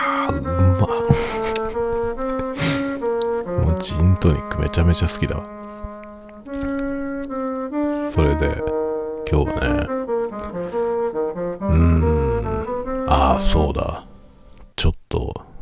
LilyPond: \new Staff \with { instrumentName = "bassoon" } { \time 4/4 \tempo 4 = 140 cis'4 c'4 ais4 a4 | ais4 c'4 cis'4 ais4 | f8 fis8 gis2.~ | gis2. cis'4~ |
cis'4 c'4 d'4 dis'4 | dis2 dis'8 d'8 c'8 ais8 | gis8 f8 ais4 dis8 f8 g8 gis8 | ais4 a8 b8 c'4 g4 | }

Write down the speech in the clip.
あ、うま。もうジントニックめちゃめちゃ好きだわ。それで、今日はね、うーん、ああ、そうだ。ちょっと、